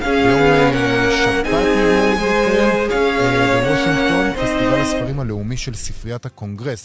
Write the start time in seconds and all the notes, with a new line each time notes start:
0.00 C#4 G#4 F5
0.38 B3
0.72 A#3 A#4 F#5
1.43 C4 D#4 G#4 G#5
2.16 G#3 G#4 C5
2.89 C#4 C#5 F5
3.62 A#3 C#4 F#5
4.34 C4 D#4 C5 D#5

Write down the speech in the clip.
ביום אה, שבת, נדמה לי, זה התקיים, בוושינגטון, פסטיבל הספרים הלאומי של ספריית הקונגרס.